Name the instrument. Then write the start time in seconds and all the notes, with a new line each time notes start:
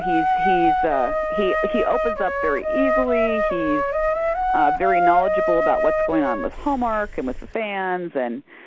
flute
0.00 F#5
0.88 D#5
2.16 C#5
2.61 D#5
3.06 E5
3.27 D#5
3.49 C#5
3.92 D#5
4.14 E5
4.34 F#5
4.79 F5
5.22 D#5
6.09 C#5